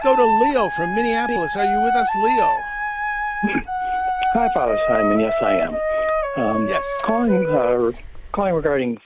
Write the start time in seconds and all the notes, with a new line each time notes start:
0.00 A5
0.54 G#5
1.56 F#5
2.07 A5
2.57 G#5
3.65 F#5
4.66 D#5
5.16 E5
5.70 D#5
6.22 C#5
7.26 B4